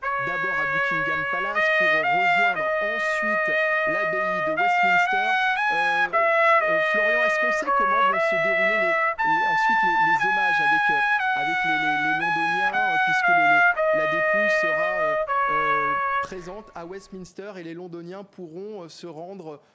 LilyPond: \new Staff \with { instrumentName = "trumpet" } { \time 4/4 \tempo 4 = 118 cis''2. dis''4 | f''4 dis''2.~ | dis''4 f''4 fis''4 gis''4 | e''4 dis''2 cis''4 |
e''2 a''2 | gis''2 fis''2 | gis''4 fis''4 f''4 dis''4~ | dis''2 cis''2 | }